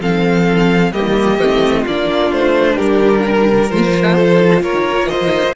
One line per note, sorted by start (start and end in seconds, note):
0.00 0.92 F3
0.00 0.92 C4
0.00 0.92 A4
0.00 0.92 F5
0.92 1.38 G3
0.92 1.39 A#3
0.92 1.80 G4
0.92 1.84 D#5
1.38 1.84 A3
1.38 1.87 C4
1.80 2.31 A#3
1.80 2.73 F4
1.87 3.70 D4
1.87 2.32 D5
2.31 2.77 A3
2.31 2.77 C5
2.75 3.71 G3
2.75 3.21 G4
2.75 3.69 A#4
3.24 4.15 A#4
3.70 4.62 F3
3.70 5.53 F4
3.70 4.62 C5
4.15 4.61 A4
4.62 5.53 A#3
4.62 5.08 A#4
4.62 5.08 C#5
5.08 5.53 C5
5.08 5.53 D#5